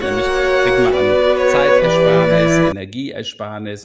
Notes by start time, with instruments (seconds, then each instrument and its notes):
0.00 cello A#3, viola F#4, violin C#5 F#5
0.91 cello B3, violin B4 D5
1.37 violin C#5
1.81 cello E3, viola G4, violin D5
2.27 viola E4